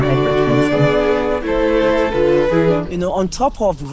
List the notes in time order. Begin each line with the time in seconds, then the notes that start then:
0.00 D3 D4 F#4 D5
0.70 B3 G#4
1.41 A3 E4 A4 C5
2.11 D3 F4 B4
2.49 E3 E4 G#4
2.68 D4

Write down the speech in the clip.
hypertension. Thank you. You know, on top of